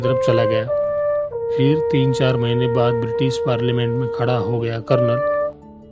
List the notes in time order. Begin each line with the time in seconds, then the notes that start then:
0.00 C5
0.67 D5
1.31 A#4
4.87 D5